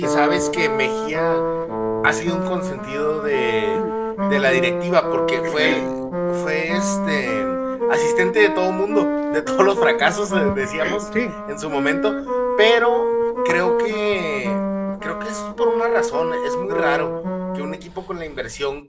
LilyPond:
\new Staff \with { instrumentName = "bassoon" } { \time 4/4 \tempo 4 = 108 d4 a4 e4 a,4 | fis4 gis4 a4. g8 | f4 e4 c4 f4 | g4 c'4 ais4 dis'4 |
d'4 c'8 ais8 gis8 g8 gis4~ | gis4 cis'4 b4 ais4 | b8 ais8 gis4 g4 gis4 | ais4 b4 e4 fis4 | }